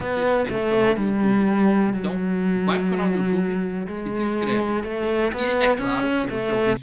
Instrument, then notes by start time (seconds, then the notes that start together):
cello
0.00 B3
0.49 A3
0.96 G3
1.93 F#3
3.87 G#3
4.83 A3
5.32 B3
5.78 C#4
6.29 A3